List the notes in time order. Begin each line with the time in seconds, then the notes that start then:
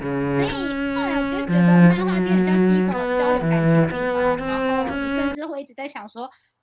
0.00 C#3
0.51 C#4
1.48 F3
1.95 F#3
2.92 B3
3.41 E3
3.90 B3
4.38 C4
4.88 C#4